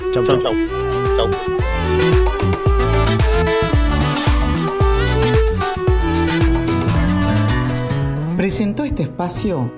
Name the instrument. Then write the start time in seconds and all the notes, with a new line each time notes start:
viola
0.00 F#4
0.49 E4
0.69 G4
1.40 F#4
1.61 C5
1.84 F#4
2.29 G4
3.22 A4
3.68 D4
4.60 G4
5.10 A4
5.57 G4
5.75 F#4
6.01 E4
6.93 D4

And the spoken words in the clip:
Chau, chau. Chau, chau. Presentó este espacio